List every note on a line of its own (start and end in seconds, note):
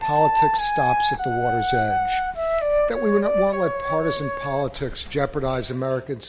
0.00 0.57 A5
0.57 1.16 G#5
1.17 2.34 F#5
2.34 2.61 E5
2.61 2.90 D5
2.93 3.22 C#5
3.22 3.51 D5
3.51 4.69 C#5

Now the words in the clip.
politics stops at the water's edge, that we won't let partisan politics jeopardize American